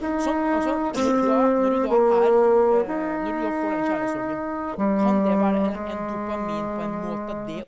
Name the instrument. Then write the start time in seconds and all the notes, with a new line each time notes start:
bassoon
0.00 D#4
0.94 C4
1.89 A#3
2.87 D#4
4.77 G3
5.72 G#3